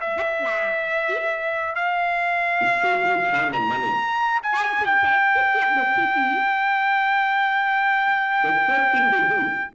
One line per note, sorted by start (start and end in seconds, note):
0.00 1.74 E5
1.74 3.51 F5
3.52 4.40 A#5
4.42 4.85 G#5
4.85 9.71 G5